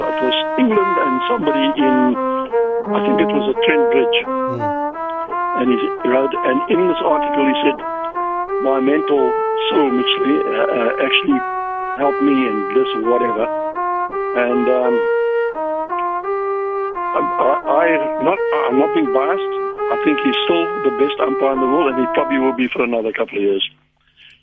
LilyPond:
\new Staff \with { instrumentName = "trombone" } { \time 4/4 \tempo 4 = 85 dis'4 f'4 dis'8 d'8 c'8 ais8 | gis4 ais4 c'8 d'8 e'8 f'8 | g'8 e'8 f'8 e'8 d'4 e'8 f'8 | g'4 a'4 g'2 |
fis'4 g'4. f'8 dis'8 f'8 | g'8 gis'8 ais'4 dis'8 f'8 g'4 | f'4 dis'4 ais'8 gis'8 g'4 | gis'2 g'8 f'8 e'4 | }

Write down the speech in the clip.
It was England and somebody in I think it was a Trent Bridge. Mm. And he wrote, and in this article he said, my mentor Cyril Mitchley uh, uh, actually helped me and this or whatever. And um, I, I, I not I'm not being biased. I think he's still the best umpire in the world, and he probably will be for another couple of years.